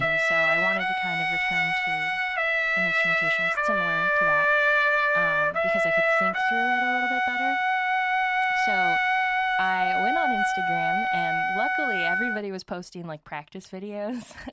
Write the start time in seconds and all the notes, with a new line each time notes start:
0.00 E5
0.79 F#5
2.36 E5
3.56 D5
5.54 E5
6.34 F#5